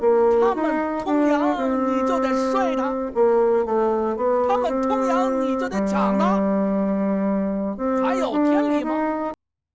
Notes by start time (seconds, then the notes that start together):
0.00 A#3
0.55 D#4
1.06 D4
1.56 C4
3.14 A#3
3.65 A3
4.16 B3
4.66 C4
5.71 G3
7.77 C4
8.31 D4
8.83 D#4